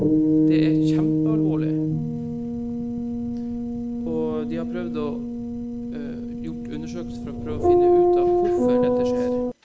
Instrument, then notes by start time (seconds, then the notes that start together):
tuba
0.00 D#3
1.90 A#3
7.63 F4
8.57 B3